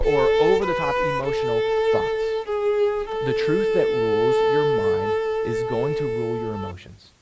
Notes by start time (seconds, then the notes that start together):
0.03 A4
0.61 B4
1.24 A4
2.45 G#4
3.06 A4